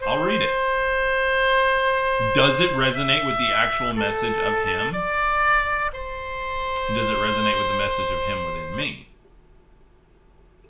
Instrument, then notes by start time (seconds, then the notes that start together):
oboe
0.00 C5
2.94 E5
3.96 A4
4.92 D5
5.93 C5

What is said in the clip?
I'll read it. Does it resonate with the actual message of Him? Does it resonate with the message of Him within me?